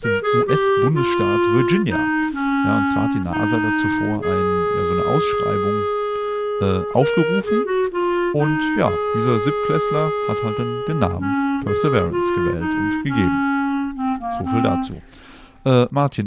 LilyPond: \new Staff \with { instrumentName = "clarinet" } { \time 4/4 \tempo 4 = 129 ais'8 gis'8 g'4 f'2 | dis'4 cis'2 dis'4~ | dis'4 gis'2.~ | gis'2. ais'4 |
gis'8 fis'8 f'4 dis'4 gis'4~ | gis'1 | cis'4 gis'4 f'4 dis'4 | cis'2 c'8 ais8 c'4 | }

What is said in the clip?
dem US-Bundesstaat Virginia. Ja, und zwar hat die NASA dazu vor ein, ja, so eine Ausschreibung äh, aufgerufen. Und ja, dieser Siebtklässler hat halt dann den Namen Perseverance gewählt und gegeben. So viel dazu. Äh, Martin,